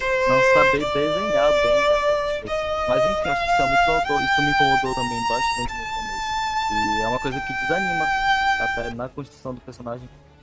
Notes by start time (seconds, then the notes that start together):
0.00 C5
0.80 D5
2.47 D#5
3.24 F5
4.04 G5
4.85 A#5
5.68 A5
7.31 G5